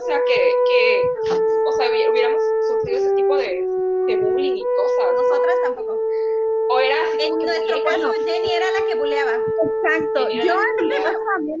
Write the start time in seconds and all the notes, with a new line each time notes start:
0.00 B4
1.15 A4
2.86 G4
3.46 F#4
4.59 B4
5.76 A4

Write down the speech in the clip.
sea, que, que o sea, hubiéramos sufrido ese tipo de, de bullying y cosas. Nosotras tampoco. O era en nuestro caso, Jenny era la que buleaba. Exacto. Yo en mi caso, a mí en